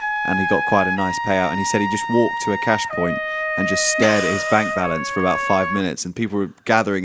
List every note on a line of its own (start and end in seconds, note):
0.00 0.97 G#5
0.97 2.89 A#5
2.89 4.82 D#5
4.82 5.79 C#5